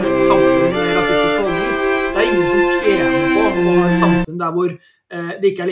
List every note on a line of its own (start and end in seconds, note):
0.00 0.72 C3
0.00 0.72 E4
0.00 0.70 G4
0.00 0.73 C5
0.70 1.44 D4
0.70 1.41 A4
0.70 1.40 D5
0.70 1.43 F5
1.41 2.13 E4
1.41 2.11 G4
1.41 4.25 C5
1.41 2.13 G5
2.11 2.81 F4
2.11 2.84 F4
2.11 2.82 A5
2.82 3.54 C4
2.82 3.52 E4
2.82 3.52 G5
3.52 4.25 F3
3.52 3.88 F4
3.52 4.25 A5
3.88 4.24 E4